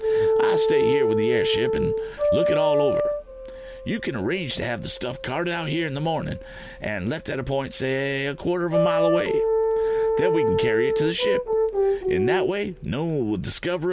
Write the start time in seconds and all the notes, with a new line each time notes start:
0.00 A4
2.17 D5
3.26 C5
8.71 D5
9.25 A4
11.18 B4
11.46 A4
11.72 G4
12.01 F#4